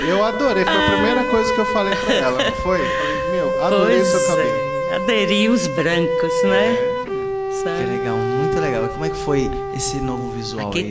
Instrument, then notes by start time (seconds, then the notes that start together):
violin
0.00 B4
2.35 C5
5.88 B4
7.07 G4